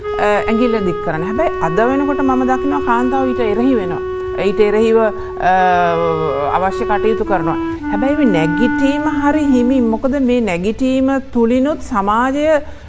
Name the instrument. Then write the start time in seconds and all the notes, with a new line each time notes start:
clarinet
0.00 G#4
1.13 F#4
5.56 G#4
6.66 F#4
7.22 E4
7.79 D4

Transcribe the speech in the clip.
ඇගිල්ල දික් කරන හැබැයි අද වෙනකොට මම දකිනවා කාන්තාව ඊට එරහි වෙනවා. ඊට එරහිව අවශ්‍ය කටයුතු කරනවා. හැබැයි නැගිටීම හරි හිමි මොකද මේ නැගිටීම තුළිනුත් සමාජය